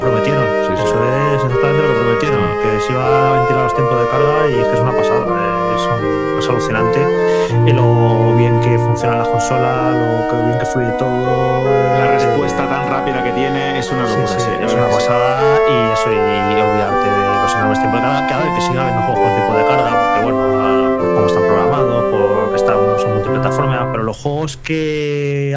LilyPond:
<<
  \new Staff \with { instrumentName = "flute" } { \time 4/4 \tempo 4 = 80 dis''4 c''4 dis''2 | f''4 d''4 dis''4 d''4 | c''2 ais'2 | f''4 fis''2~ fis''8 f''8~ |
f''8 fis''2 cis''4 d''8~ | d''8 e''4 fis''4 g''4.~ | g''8 a''8 g''4 f''4 e''4 | d''8 e''16 f''16 d''8 c''8 d''4 c''4 | }
  \new Staff \with { instrumentName = "viola" } { \time 4/4 ais'4 gis'4 cis''4 c''4~ | c''4 ais'4. a'8 ais'4~ | ais'4 a'4 f'2 | ais'2~ ais'8 b'4.~ |
b'4. ais'2 b'8~ | b'8 cis''4 c''4 d''4 c''8~ | c''4. b'8 c''8 d''8 g'4 | a'4 g'2. | }
  \new Staff \with { instrumentName = "trombone" } { \time 4/4 dis'2 ais'4 gis'4 | f'2 dis'4 f'4 | g'4 f'8 dis'8 d'2~ | d'4 dis'2 fis'8 gis'8~ |
gis'8 cis'2 fis'4.~ | fis'8 a'2 g'8 f'8 e'8~ | e'8 f'8 e'8 d'4. c'4~ | c'4. b16 a16 b4 e'4 | }
  \new Staff \with { instrumentName = "tuba" } { \time 4/4 g4 gis4 g4 gis4 | a4 ais8 a8 g4 f4 | dis4 f4 ais,2 | ais4 dis'4 cis'8 b8 ais8 gis8~ |
gis8 fis2. b8~ | b8 a2 b4 c'8~ | c'8 f4 g8 a8 b8 c'4 | f4 g2 c4 | }
>>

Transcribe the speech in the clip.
prometieron. Sí, sí. Eso es exactamente lo que prometieron, Mm. que se iban a ventilar los tiempos de carga y es que es una pasada, es, un, es alucinante y lo bien que funcionan las consolas, lo que bien que fluye todo. La eh, respuesta tan rápida que tiene es una locura, Sí, es una pasada y eso, y olvidarte de los enormes tiempos de carga. Que a ver, que siga habiendo juegos con tiempo de carga, porque bueno, por cómo están programados, porque estamos, son multiplataformas, pero los juegos que